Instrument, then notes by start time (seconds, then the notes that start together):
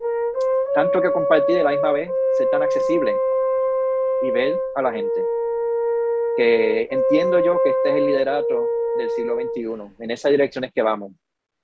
horn
0.00 A#4
0.34 C5
0.65 C#5
2.06 C5
4.82 A#4
6.88 C5
8.27 A#4